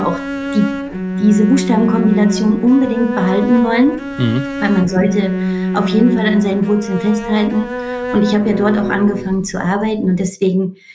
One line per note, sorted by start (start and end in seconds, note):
0.00 0.88 C#4
0.93 2.68 F#3
2.68 3.98 B3
3.98 4.86 C#4
4.88 6.63 F#3
6.63 7.50 A#3
7.50 8.39 B3
8.39 9.28 B2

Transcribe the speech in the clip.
auch die, diese Buchstabenkombination unbedingt behalten wollen, mhm. weil man sollte auf jeden Fall an seinen Wurzeln festhalten. Und ich habe ja dort auch angefangen zu arbeiten und deswegen